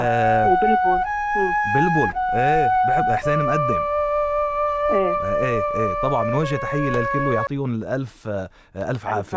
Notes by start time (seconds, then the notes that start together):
0.00 F#5
1.04 G#5
2.13 F#5
3.22 D5
6.41 C#5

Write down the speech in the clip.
آه وبلبل. بلبل إيه بحب حسين مقدم. إيه. آه، إيه إيه. طبعا بنوجه تحية للكل ويعطيهم الألف آه، ألف عافية.